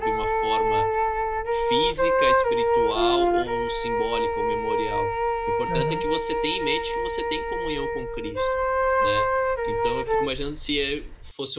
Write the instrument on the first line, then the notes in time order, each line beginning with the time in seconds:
flute
0.00 A4
1.44 A#4
1.97 C5
2.43 A#4
2.94 F4
3.46 A#4
8.35 C5
9.56 A#4
10.06 A4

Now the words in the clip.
de uma forma física, espiritual ou simbólica ou memorial. O importante é uhum. é que você tenha em mente que você tem comunhão com Cristo, né? Então eu fico imaginando se é, fosse